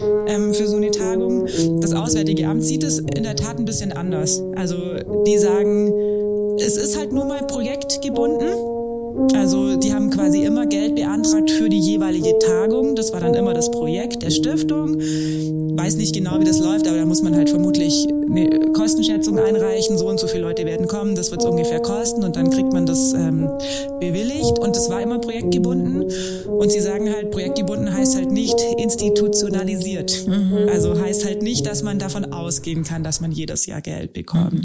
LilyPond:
\new Staff \with { instrumentName = "tuba" } { \time 4/4 \tempo 4 = 59 gis4 fis8 e8 dis4 cis4 | fis4 gis2 cis'4 | ais4 c'4 d'4 dis'4 | a4 ais4 dis2 |
dis'4 d'4 dis'4 a4~ | a4 ais4 c'4 cis'4 | ais4 f8 fis8 gis4 cis'8 c'8 | ais8 gis8 fis4 gis4 cis4 | }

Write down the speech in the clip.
ähm, für so eine Tagung. Das Auswärtige Amt sieht es in der Tat ein bisschen anders. Also die sagen, es ist halt nur mal projektgebunden. Also die haben quasi immer Geld beantragt für die jeweilige Tagung. Das war dann immer das Projekt der Stiftung weiß nicht genau, wie das läuft, aber da muss man halt vermutlich eine Kostenschätzung einreichen. So und so viele Leute werden kommen, das wird es ungefähr kosten und dann kriegt man das ähm, bewilligt. Und das war immer projektgebunden. Und sie sagen halt, projektgebunden heißt halt nicht institutionalisiert. Mhm. Also heißt halt nicht, dass man davon ausgehen kann, dass man jedes Jahr Geld bekommt.